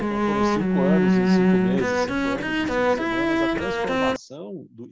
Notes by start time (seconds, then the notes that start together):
0.00 G#3
0.59 F#3
1.80 B3
2.08 C#4
2.41 D#4
2.67 B3
2.97 E4
3.58 A#3
3.87 C4